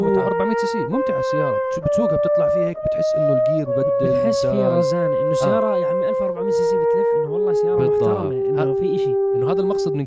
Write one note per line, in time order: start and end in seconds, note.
0.01 0.91 A#4
0.91 1.82 C5
1.83 2.74 D5
2.74 3.64 D#5
3.64 4.55 C#5
4.55 6.36 C5
6.36 7.26 A#4
7.26 8.17 G#4
8.19 10.01 G4